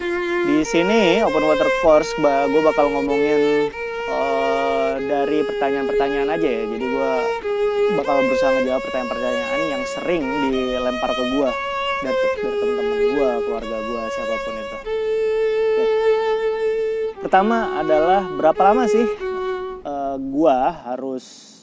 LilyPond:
\new Staff \with { instrumentName = "violin" } { \time 4/4 \tempo 4 = 97 f'4 ais'4 c''4 ais'4~ | ais'4 a'4 ais'2 | gis'2. ais'4 | gis'4 c''4 cis''2~ |
cis''8 ais'8 dis''4. cis''4 c''8 | gis'2 cis''2 | a'2.~ a'8. g'16 | fis'2 gis'4 fis'4 | }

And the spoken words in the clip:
di sini Open Water Course gue bakal ngomongin uh, dari pertanyaan-pertanyaan aja ya. Jadi gue bakal berusaha ngejawab pertanyaan-pertanyaan yang sering dilempar ke gue dari dari teman-teman gue, keluarga gue, siapa pun itu. Oke. Okay. Pertama adalah berapa lama sih uh, gue harus